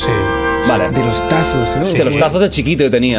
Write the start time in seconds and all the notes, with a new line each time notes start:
0.00 A#3 E4 G4 C5
0.91 A3 F4 C5 F5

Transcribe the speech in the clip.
Sí. Vale. De los tazos, ¿eh? Hostia, los tazos de chiquito yo tenía.